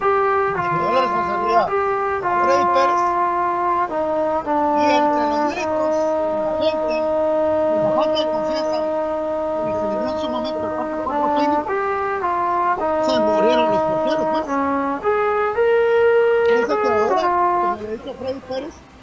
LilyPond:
\new Staff \with { instrumentName = "trombone" } { \time 4/4 \tempo 4 = 108 g'4 f'2 g'4 | f'2. dis'4 | d'2 dis'2~ | dis'1~ |
dis'1 | d'4 g'4 f'4 dis'4~ | dis'2 cis'4 gis'4 | ais'2 gis'8. fis'16 f'4 | }